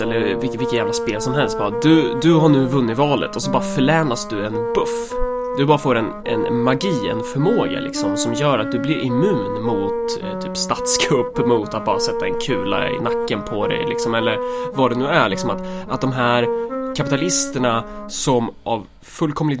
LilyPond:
\new Staff \with { instrumentName = "bassoon" } { \time 4/4 \tempo 4 = 106 ais,4 ais4 a4 ais4 | f4 gis4 g4 gis4 | ais4 b4 gis4 ais4 | b4 cis'4 d'4 cis'4 |
b4 ais4 fis4 b4 | ais8 gis8 ais4 b4 ais8 gis8 | ais4 b4 gis4 fis4 | gis4 ais8 c'8 cis'4 gis4 | }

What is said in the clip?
eller vilket, vilket jävla spel som helst bara du, du har nu vunnit valet och så bara förlänas du en buff du bara får en, en magi, en förmåga liksom som gör att du blir immun mot eh, typ statskupp, mot att bara sätta en kula i nacken på dig liksom eller vad det nu är liksom att, att de här kapitalisterna som av fullkomligt